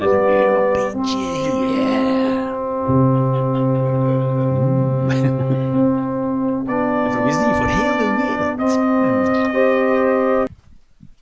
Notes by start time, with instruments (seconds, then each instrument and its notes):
0.00 tuba G3, trombone B3, horn G4, trumpet D5
0.93 trombone C4, tuba C4, trumpet E5
2.87 tuba C3
5.72 tuba C4
6.67 tuba B3, trombone D4, trumpet D5
8.58 trombone C4, tuba C4, trumpet D#5
9.53 trombone G4, horn C5